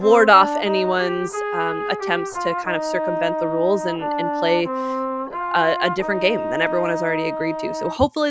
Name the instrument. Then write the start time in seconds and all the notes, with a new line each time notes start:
trombone
0.00 C4
0.31 D4
0.64 D#4
0.98 G4
1.32 G#4
1.99 G4
2.34 F4
2.65 D#4
3.99 D4
4.64 C4
5.32 F4
6.00 D#4